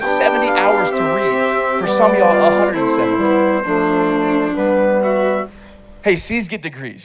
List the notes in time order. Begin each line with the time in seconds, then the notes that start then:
0.00 B3 D4 G4 G5
0.46 F5
0.91 C4 E5
1.82 G3 B3 D5
2.30 F4
2.72 A3 C4 E4 C5
3.17 G3 B3
3.63 F3 A3 D4
4.53 G3 B3 B4
5.02 F#4 E5